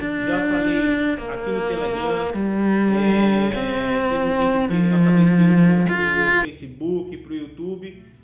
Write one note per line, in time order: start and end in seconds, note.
0.00 1.18 D4
1.18 2.33 A#3
2.33 3.51 G3
3.54 4.68 C4
4.68 5.86 F3
5.89 6.45 F4